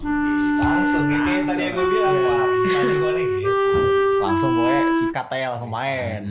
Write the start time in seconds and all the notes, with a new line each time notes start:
0.02 D4
1.73 F#4
3.41 G4
4.25 E4